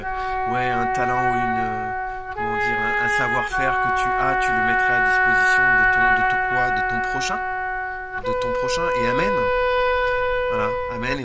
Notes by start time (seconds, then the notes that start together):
0.00 F#4
2.35 G#4
3.50 F#4
8.23 B4